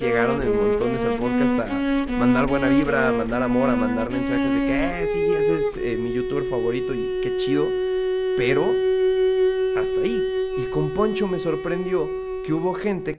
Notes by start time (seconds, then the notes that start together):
0.00 A#3
0.42 G#3
0.81 A#3
1.21 B3
1.68 C#4
2.07 B3
2.47 C#4
2.86 A#3
3.31 B3
4.10 C#4
4.91 G#4
5.75 F#4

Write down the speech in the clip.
llegaron en montones al podcast a mandar buena vibra, a mandar amor, a mandar mensajes de que, eh, sí, ese es eh, mi youtuber favorito y qué chido. Pero hasta ahí. Y con Poncho me sorprendió que hubo gente